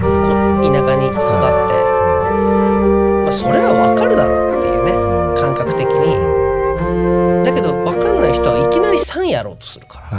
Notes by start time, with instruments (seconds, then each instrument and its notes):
0.00 double bass G3, horn G4 A#4, flute D5
0.55 horn C5
1.13 double bass F#3, horn A4 D5
1.68 horn C5
2.25 double bass G3, horn A#4
2.81 horn G4
3.39 double bass A3, horn F4 C5, flute F5
3.95 flute D#5
4.52 double bass A#3, flute D5
5.09 horn A#4
5.63 double bass D#3, horn G4, flute C5
6.78 double bass F3, horn F4 A4
7.92 double bass A#3, horn A#4, flute D5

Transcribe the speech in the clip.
こ田舎に育って、まあそれは分かるだろうっていうね、感覚的に、だけど分かんない人はいきなり3やろうとするから。